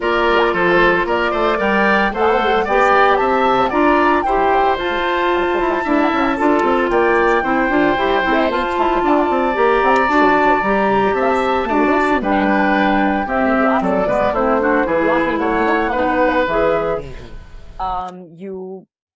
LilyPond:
<<
  \new Staff \with { instrumentName = "flute" } { \time 4/4 \tempo 4 = 113 d''4 c''4 d''4 g''4 | fis''4 g''4 a''4 ais''4 | g''4 a''2.~ | a''4 g''2. |
a''2 ais''4 a''4 | ais''4 a''2 g''4~ | g''4 e''4 d''4 c''4 | b'4 fis''2 e''4 | }
  \new Staff \with { instrumentName = "oboe" } { \time 4/4 ais'4 a'4 ais'8 c''8 d''4 | c''4 d''4 e''4 d''4 | c''2. e''4 | a'4 d''4 c''2~ |
c''4 d''2.~ | d''4 e''4 d''4 b'4~ | b'4 g'4 a'8 b'8 e'8 fis'8 | gis'4 cis''4 b'2 | }
  \new Staff \with { instrumentName = "clarinet" } { \time 4/4 f'2. ais'4 | a'4 g'2 f'4 | g'4 f'2 e'4 | f'2 e'8 f'8 g'8 e'8 |
f'2 g'4 fis'4 | g'2 fis'4 d'4~ | d'4 c'4. b8 c'8 d'8 | e'2 dis'4 gis'4 | }
  \new Staff \with { instrumentName = "bassoon" } { \time 4/4 ais4 f4 ais8 a8 g4 | a4 b4 c'4 d'4 | e'4 f'4. e'8 d'8 cis'8 | d'8 c'8 ais4 c'8 d'8 e'8 c'8 |
f'8 e'8 d'8 c'8 ais8 c'8 d'4 | g4 c'4 d'4 g4~ | g4 c'4 fis8 gis8 a4 | e4 a4 b4 e4 | }
>>